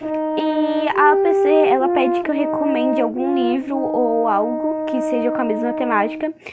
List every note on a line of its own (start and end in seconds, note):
0.01 0.90 D#4
0.92 1.79 G4
1.79 2.23 F4
2.23 3.13 D#4
3.14 3.59 F4
3.59 6.27 D#4